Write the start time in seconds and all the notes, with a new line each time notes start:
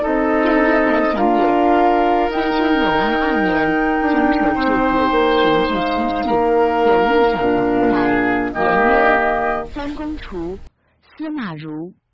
0.00 C4 D#4 A4 D#5
1.14 D4 F4 A#4 F5
2.29 D#4 G5
4.01 D4
4.54 C4 C5
5.11 A#3
5.68 G#3 F5
6.26 A#3 A#4
7.39 A#2 D4
7.93 G#4
8.51 D#3 A#3 G4 D#5